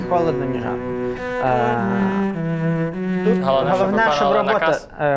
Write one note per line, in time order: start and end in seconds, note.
0.00 1.17 B2
1.17 1.46 B3
1.49 1.77 A3
1.77 2.34 G3
2.34 2.92 E3
2.92 3.48 F#3
3.48 4.06 B2